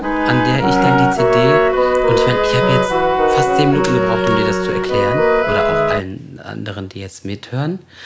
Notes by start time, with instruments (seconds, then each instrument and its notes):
0.00 bassoon G#3, clarinet D#4, oboe B4, flute G#5
0.57 bassoon F#3, clarinet C#4, oboe A#4, flute F#5
1.15 bassoon A#3, clarinet F#4, oboe C#5, flute E5
1.71 bassoon B3, oboe B4, flute D#5
2.01 bassoon A#3
2.28 bassoon G#3, clarinet G#4
2.60 bassoon F#3
2.87 bassoon E3, clarinet F#4, flute F#5
3.16 bassoon D#3
3.44 bassoon C#3
3.71 bassoon F#3, oboe A#4, flute C#5
4.88 bassoon B3, oboe B4, flute D#5
5.16 bassoon A#3
5.42 bassoon G#3, clarinet G#4, flute E5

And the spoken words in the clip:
an der ich okay. dann die CD und ich meine, ich habe jetzt fast zehn Minuten gebraucht, um dir das zu erklären. Oder auch mhm. allen anderen, die jetzt mithören.